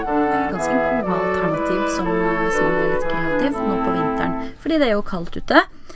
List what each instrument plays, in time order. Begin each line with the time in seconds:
0.00 bassoon D3, clarinet D4, oboe A4, flute F#5
0.26 clarinet C#4
0.53 bassoon E3, clarinet B3, oboe G#4, flute E5
1.01 bassoon F#3, clarinet F#4, oboe A4, flute D5
1.52 bassoon G#3, clarinet E4, oboe B4
2.03 bassoon A3, oboe A4, flute C#5
2.51 bassoon D3, clarinet F#4, flute B4
3.00 bassoon E3, clarinet E4, oboe G#4
3.28 clarinet D4
3.50 bassoon A2, clarinet C4, oboe E4, flute A4